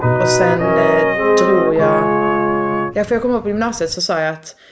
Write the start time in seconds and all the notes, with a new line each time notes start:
0.00 B2 D#4 F#4 B4
0.58 F#3 C#4 A#4 D#5
1.15 G#3 C4 G#4
1.47 F#4
1.76 C#3 G#3 F4 C#5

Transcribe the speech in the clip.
Och sen eh, drog jag... Ja, för jag kom upp på gymnasiet så sa jag att